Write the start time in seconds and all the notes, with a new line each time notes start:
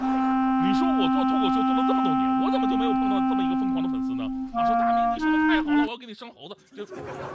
0.00 C4
4.52 A#3
5.17 D#4
5.63 D4